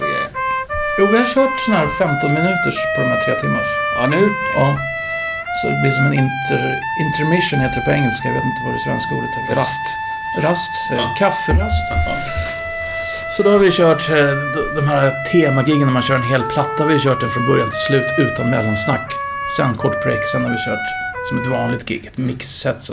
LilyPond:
\new Staff \with { instrumentName = "trumpet" } { \time 4/4 \tempo 4 = 88 d''8 c''8 d''4 c''4 f''4 | dis''4 d''4 c''4 e''4 | f''4 g''4 a''4 g''4 | a''1~ |
a''4 f''4 e''2 | d''2 e''4 cis''4 | a'4 cis''4 dis''4 e''4 | cis''4 d''4 fis''4 b'4 | }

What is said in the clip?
och grejer? Jo, vi har kört såna här 15 minuters på de här tre timmars. Ja, ni har gjort det? Ja. Så det blir som en inter, intermission heter det på engelska. Jag vet inte vad det svenska ordet är. för. Rast. Rast. Ja. Kafferast. Så då har vi kört eh, de här temagiggen när man kör en hel platta. Vi har kört den från början till slut utan mellansnack. Sen kort break, sen har vi kört som ett vanligt gig. Ett mixset så